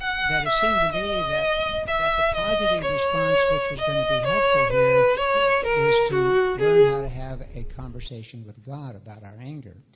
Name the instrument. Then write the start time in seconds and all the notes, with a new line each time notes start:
violin
0.00 F#5
0.45 E5
0.91 D#5
1.87 E5
2.33 D#5
2.82 C#5
3.78 D#5
4.24 C#5
4.70 B4
5.17 C#5
5.63 A#4
6.11 F#4
6.58 G#4